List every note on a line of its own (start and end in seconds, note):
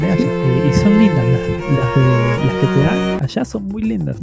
0.00 1.59 F3
0.00 2.40 F4
0.00 1.58 A4
0.00 1.60 C5
1.58 2.00 A#3
1.58 3.18 A#4
1.58 2.37 C#5
2.00 2.40 G#3
2.37 3.19 F#3
2.37 3.19 F#4
2.37 3.17 D#5